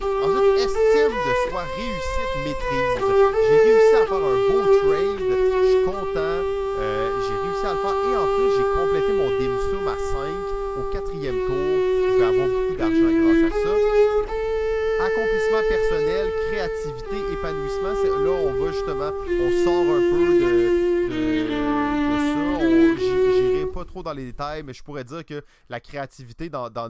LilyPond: \new Staff \with { instrumentName = "viola" } { \time 4/4 \tempo 4 = 81 g'4 a'8 b'8 c''4. b'8 | g'8 a'4 g'4. fis'4 | g'1~ | g'2.~ g'16 fis'8.~ |
fis'4~ fis'16 e'4 gis'4 a'8.~ | a'2. g'4~ | g'2 f'2~ | f'8 dis'8 d'4. e'8 fis'4 | }